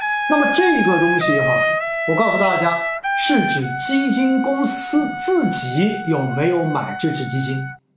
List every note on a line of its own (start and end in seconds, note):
0.00 1.20 G#5
1.20 1.80 D#5
1.80 3.00 E5
3.03 3.61 G5
3.61 7.79 F#5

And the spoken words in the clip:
那么这个东西哈，我告诉大家，是指基金公司自己有没有买这只基金，